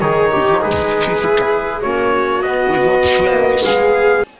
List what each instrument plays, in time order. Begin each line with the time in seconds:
0.00 double bass D#3, trombone D#4, viola G#4, trumpet C#5
0.31 viola G4
0.60 double bass G#3, viola G#4, trumpet B4
1.21 trombone E4
1.81 double bass A#3, trombone C#4, viola F#4, trumpet C#5
2.41 double bass B3, trombone B3, trumpet D#5
3.31 double bass A#3
3.64 double bass G#3, viola G#4, trumpet F5